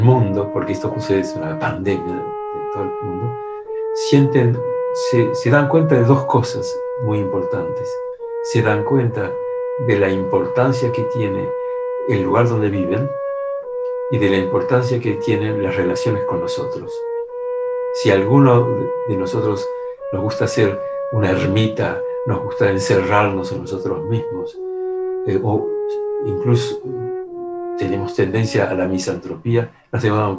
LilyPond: \new Staff \with { instrumentName = "horn" } { \time 4/4 \tempo 4 = 66 dis'2 gis'2 | a'4 b'4 cis''4 b'4~ | b'4 ais'4 b'2~ | b'2 cis''4 b'4~ |
b'8 ais'8 b'4. ais'8 b'4~ | b'2 cis''2 | b'2 ais'4 fis'4 | gis'4. fis'8 f'4 cis'4 | }